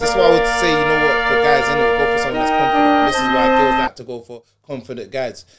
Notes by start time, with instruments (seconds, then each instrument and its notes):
0.00 bassoon A#3, clarinet A#4, oboe D5, flute F5
2.31 bassoon D#4, oboe D#5, flute G5
2.72 bassoon D4
3.11 bassoon C4, clarinet C5, flute A5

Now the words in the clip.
This is why I would say, you know what, for guys anyway, go for someone that's confident. And this is why girls like to go for confident guys.